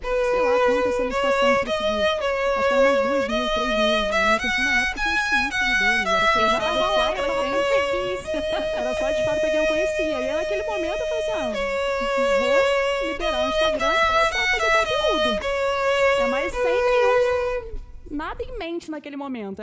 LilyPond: \new Staff \with { instrumentName = "violin" } { \time 4/4 \tempo 4 = 109 b'2 cis''4 dis''4 | cis''2 dis''4. e''8 | fis''4 gis''4 fis''4 e''4 | dis''4 cis''2 dis''4~ |
dis''1~ | dis''4 cis''2. | dis''4 e''4 fis''8 e''8 dis''4 | cis''2 b'2 | }